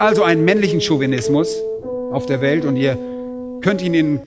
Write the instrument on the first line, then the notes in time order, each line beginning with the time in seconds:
tuba
0.00 A3
0.61 G#3
1.20 A3
1.82 B3
3.63 C#4